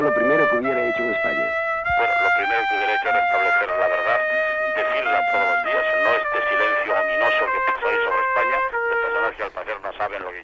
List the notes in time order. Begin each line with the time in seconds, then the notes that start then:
0.00 D5
0.63 E5
1.84 F5
2.42 G5
3.04 F5
3.67 D#5
5.04 F5
5.64 D#5
6.23 D5
6.88 D#5
7.46 C5
7.81 A#4
8.10 C5
8.72 A#4